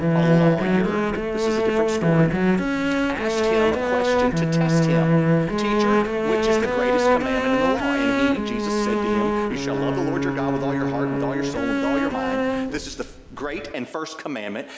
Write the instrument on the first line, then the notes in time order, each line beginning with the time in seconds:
cello
0.00 E3
0.60 F#3
0.84 G#3
1.15 A3
2.01 E3
2.32 F#3
2.58 C#4
3.18 A3
3.73 B3
4.32 E3
5.49 G#3
6.05 A3
6.64 B3
7.21 C4
7.79 C#4
8.35 G#3
9.52 C#3
11.56 C#4
12.10 C4